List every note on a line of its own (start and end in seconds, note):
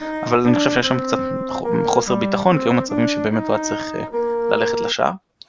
0.00 0.39 D#4
0.43 0.81 D4
0.81 1.63 C4
1.63 2.04 A#3
2.06 2.47 G3
2.47 2.88 C4
2.88 3.29 D4
3.30 4.11 D#4
4.11 4.92 A#3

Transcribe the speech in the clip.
אבל אני חושב שיש שם קצת חוסר ביטחון, כי היו מצבים שבאמת הוא היה צריך אה, ללכת לשער.